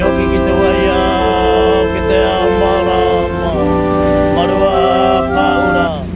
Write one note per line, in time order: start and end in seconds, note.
0.00 1.18 C4
0.00 2.34 E4
0.00 1.16 G4
0.00 3.52 C5
1.16 3.51 A3
1.16 3.51 A4
2.34 3.52 F4
3.51 4.69 B3
3.51 4.69 D4
3.51 5.87 G4
3.51 4.71 D5
4.69 5.86 C4
4.69 5.28 C4
4.69 5.29 E5
5.29 5.87 D4
5.29 5.87 F5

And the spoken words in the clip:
oki ki te wai a ki te a marama marua ka ura